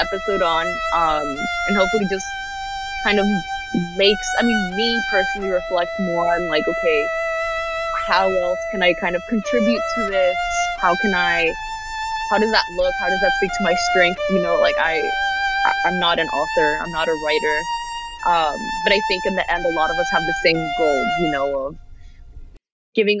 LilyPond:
\new Staff \with { instrumentName = "violin" } { \time 4/4 \tempo 4 = 89 e''2 f''4 g''4~ | g''2 fis''4 g''4 | e''1~ | e''2 d''8 e''8 f''4 |
g''4 a''2 g''4 | f''4 d''4 g''2 | a''4 ais''2 a''4~ | a''4 g''4. f''4. | }